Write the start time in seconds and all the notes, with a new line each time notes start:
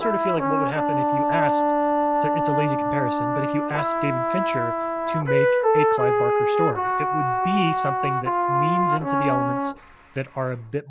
0.00 E4
0.38 C#4
0.74 D4
3.75 E4
5.26 B4
5.62 A4
5.98 G#4
6.75 F#4
8.25 F4
9.00 C#4